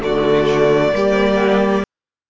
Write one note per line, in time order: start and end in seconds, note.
0.00 0.93 D3
0.00 0.91 A3
0.00 0.94 F#4
0.00 1.84 D5
0.92 1.84 G3
0.92 1.83 A#3
0.92 1.84 G4